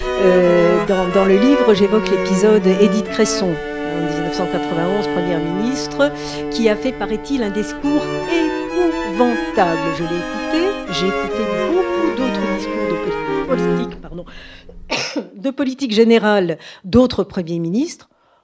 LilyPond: <<
  \new Staff \with { instrumentName = "violin" } { \time 4/4 \tempo 4 = 138 dis''4 e''4 fis''8 e''8 d''4 | cis''2 d''4 e''4 | fis''1~ | fis''1~ |
fis''2 a''2 | gis''8 a''8 gis''4 a''4 gis''4~ | gis''4 f''4 dis''4 cis''4 | dis''8 cis''8 c''4 ais'4 gis'4 | }
  \new Staff \with { instrumentName = "violin" } { \time 4/4 b'2 cis''4 b'4 | ais'2 a'2~ | a'1~ | a'1~ |
a'2 d''4 b'4~ | b'2 cis''4 dis''4~ | dis''4 cis''4 c''4 ais'4~ | ais'4. gis'4 g'8 f'4 | }
  \new Staff \with { instrumentName = "viola" } { \time 4/4 fis'4 gis'4 fis'2~ | fis'2. cis'4 | d'1~ | d'1~ |
d'4. a'8 fis'2 | e'2. dis'4~ | dis'4 gis'4. fis'8 f'4 | dis'2~ dis'8 cis'8 c'4 | }
  \new Staff \with { instrumentName = "cello" } { \time 4/4 b4 gis4 ais4 b4 | fis2. a4 | d'2 d2~ | d1~ |
d4 d'4 d4 dis'4 | e'4 dis'4 cis'4 c'4~ | c'4 cis'4 gis4 ais8 gis8 | g4 gis4 dis4 f4 | }
>>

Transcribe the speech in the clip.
euh, dans, le livre, j'évoque l'épisode Édith Cresson, hein, en 1991, première ministre, qui a fait, paraît-il, un discours épouvantable. Je l'ai écouté. J'ai écouté beaucoup d'autres discours de politique, pardon, de politique générale d'autres premiers ministres.